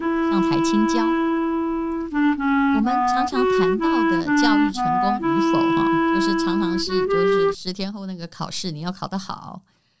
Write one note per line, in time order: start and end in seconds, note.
0.00 2.11 E4
2.11 2.35 D4
2.36 2.82 C#4
2.82 3.29 B3
3.32 3.77 F#4
3.77 4.23 E4
4.23 4.71 D4
4.73 5.19 B3
5.19 6.85 E4
6.86 7.06 F#4
7.06 7.54 G4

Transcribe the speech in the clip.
上台青交？我们常常谈到的教育成功与否，哈，就是常常是就是十天后那个考试你要考得好，